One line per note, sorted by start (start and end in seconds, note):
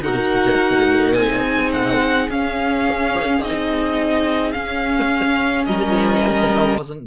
0.00 1.13 D#4
0.00 1.16 F#4
0.00 1.15 A#4
0.00 1.14 F#5
1.14 2.28 C4
1.14 2.29 D#4
1.14 5.67 G#4
1.14 1.70 G#5
1.72 2.29 F#5
2.29 3.40 C#4
2.29 3.43 C#4
2.29 3.43 F5
3.40 4.53 C4
3.40 4.53 D#4
3.40 4.52 D#5
4.52 6.78 C#4
4.52 5.67 C#4
4.52 5.65 F5
5.65 6.78 G3
5.65 6.78 A#4
5.65 6.78 D#5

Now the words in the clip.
would have suggested in the early XFL. Pre- precisely. Yeah, but the early XFL wasn't